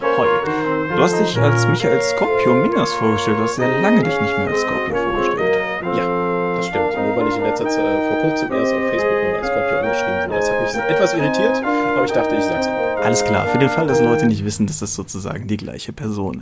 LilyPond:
<<
  \new Staff \with { instrumentName = "trumpet" } { \time 4/4 \tempo 4 = 134 cis''4 c''2 ais'4 | f''2 cis''2 | dis''4 f''4 dis''4 cis''4 | dis''4 f''2.~ |
f''4 g''2 dis''4~ | dis''4 f''4 g''4 gis''4 | g''4 gis''4 f''4 g''4~ | g''4 f''2 g''4 | }
  \new Staff \with { instrumentName = "horn" } { \time 4/4 c''8 ais'4. a'4 f'4 | cis''4 c''4 ais'2 | gis'2~ gis'8 fis'8 f'4 | ais'4 a'2 ais'4~ |
ais'2. c''4~ | c''4 cis''2 c''4 | cis''4 c''4 ais'2 | c''2 ais'2 | }
  \new Staff \with { instrumentName = "trombone" } { \time 4/4 cis'8 f'8 fis'8 c'8 f'8 dis'8 cis'4 | ais'4 f'2. | dis'4 cis'4 c'4 cis'8 c'8 | ais4 c'2 d'8 dis'8 |
f'8 d'8 dis'2 g'4 | gis'2 ais'4 dis'4 | ais'4 dis'4 f'4 dis'4~ | dis'2 d'4 ais4 | }
  \new Staff \with { instrumentName = "tuba" } { \time 4/4 ais4 dis4 f4 ais,4 | ais4 a4 ais2 | c'4 cis'4 gis4 ais8 gis8 | fis4 f2 ais8 c'8 |
d'8 ais8 dis'2 c'4 | gis4 cis'4 ais4 gis4 | ais4 c'4 d'4 dis'8 d'8 | c'8 ais8 gis4 ais4 dis4 | }
>>